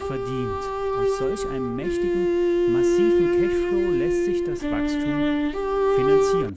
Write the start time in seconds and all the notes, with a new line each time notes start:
0.00 G4
1.82 F4
4.62 D4
5.53 G4